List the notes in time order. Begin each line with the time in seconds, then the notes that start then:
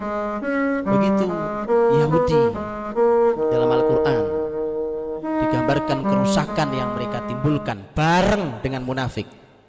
0.00 G#3
0.41 C#4
0.85 G3
1.27 G#3
1.66 A#3
2.09 B3
2.29 A#3
2.54 G#3
2.94 A#3
3.35 D#3
5.21 D#4
6.02 G3
6.46 G#3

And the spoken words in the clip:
Begitu Yahudi dalam Al-Quran digambarkan kerusakan yang mereka timbulkan bareng dengan munafik.